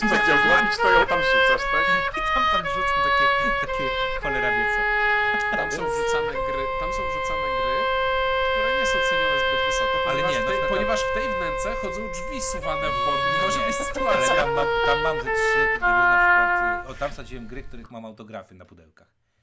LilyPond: \new Staff \with { instrumentName = "oboe" } { \time 4/4 \tempo 4 = 114 gis'4. ais'8 c''4 cis''4 | dis''4 cis''2 c''4 | gis'2. ais'4 | c''1~ |
c''1~ | c''1 | cis''2~ cis''8 c''4 ais'8~ | ais'4 a'4 f'2 | }